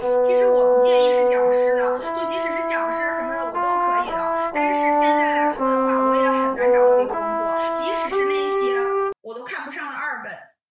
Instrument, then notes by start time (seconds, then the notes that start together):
trombone
0.00 B3
2.02 E4
3.54 F4
4.09 E4
4.53 D4
5.57 C4
6.56 B3
7.12 E4
8.11 G4